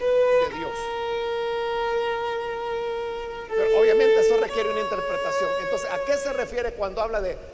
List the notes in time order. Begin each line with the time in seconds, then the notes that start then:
0.00 B4
0.51 A#4
3.48 A4
4.49 C#5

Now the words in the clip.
de Dios. Pero obviamente eso requiere una interpretación. Entonces, ¿a qué se refiere cuando habla de